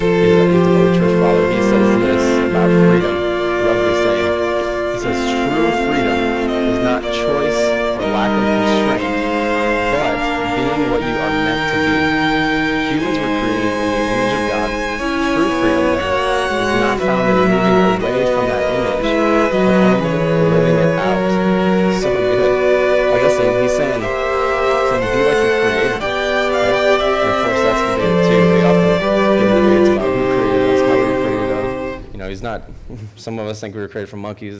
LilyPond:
<<
  \new Staff \with { instrumentName = "violin" } { \time 4/4 \tempo 4 = 60 c''2. d''4~ | d''4 f''4. dis''8 d''4 | dis''4 f''2 g''4~ | g''4 gis''2. |
fis''4 e''4 dis''4 e''8 dis''8 | cis''2 d''2 | e''4 fis''4 g''8 f''16 g''16 e''4 | d''2 c''2 | }
  \new Staff \with { instrumentName = "violin" } { \time 4/4 a'8 g'8 f'2.~ | f'1 | ais'4 c''4 ais'2~ | ais'4 c''2 cis''4~ |
cis''4 b'8 ais'8 b'2~ | b'4 ais'4 b'2 | c''2 d''4. c''8~ | c''4 b'4 g'2 | }
  \new Staff \with { instrumentName = "viola" } { \time 4/4 f'4 a8 ais8 c'8 a8 ais4~ | ais4 c'8 ais16 c'4~ c'16 ais4 | dis'2 d'4 dis'4~ | dis'2. e'4 |
fis'2. e'8 fis'8 | gis'4 fis'2. | g'4 a'4 g'4. a'16 ais'16 | a'4 g'8 f'8 dis'2 | }
  \new Staff \with { instrumentName = "cello" } { \time 4/4 f4. g8 a8 f8 ais4~ | ais4 a2 ais4 | g4 gis4 ais4 dis4~ | dis4 gis2 cis'8 b8 |
ais8 gis8 fis4 b8 ais8 gis8 fis8 | e4 fis4 b2 | ais4 a4 b4 c'4 | f4 g4 c2 | }
>>